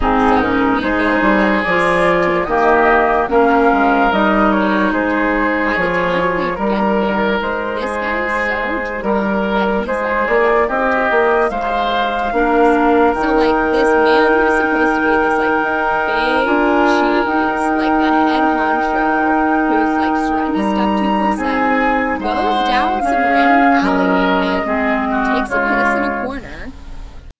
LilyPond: <<
  \new Staff \with { instrumentName = "flute" } { \time 4/4 \tempo 4 = 73 gis'8 ais'8 c''4 d''4 dis''4 | f''4 dis''8 cis''8 c''4 cis''4 | ais'4 c''2 ais'4 | c''8 d''8 dis''4 f''2 |
g''1 | gis''4 g''2.~ | g''4 ais''4 gis''4 fis''4 | f''4 dis''2 cis''4 | }
  \new Staff \with { instrumentName = "oboe" } { \time 4/4 dis'4 gis'2 g'4 | ais'2 gis'2 | ais'4. gis'4. ais'4 | gis'4 g'4 c''4 ais'4~ |
ais'1~ | ais'1~ | ais'2 gis'4 c''4 | gis'4 ais'4 gis'8 fis'8 f'4 | }
  \new Staff \with { instrumentName = "clarinet" } { \time 4/4 c'8 cis'8 dis'4 f'4 ais4 | cis'4 dis'2 f'4 | dis'1~ | dis'2. d'4 |
dis'1 | f'4 dis'2.~ | dis'1 | cis'2 c'4 gis4 | }
  \new Staff \with { instrumentName = "bassoon" } { \time 4/4 gis,4 gis8 g8 f4 dis4 | ais8 gis8 g4 gis4 f4 | g4 gis2 g4 | gis8 ais8 c'8 ais8 gis4 ais4 |
dis2. dis'4 | d'4 dis'2.~ | dis'4 g4 c'4 gis4 | cis'4 fis4 gis4 cis4 | }
>>